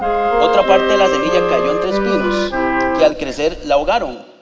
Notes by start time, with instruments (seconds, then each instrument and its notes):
0.00 bassoon G#3, clarinet G#4, oboe C5, flute F5
0.29 bassoon A#3
0.61 bassoon C4, clarinet G4, flute D#5
0.95 flute D5
1.24 bassoon F3, clarinet G#4
1.88 bassoon G3, clarinet G4, oboe B4
2.19 clarinet F4
2.49 bassoon C3, clarinet E4, oboe G4, flute C5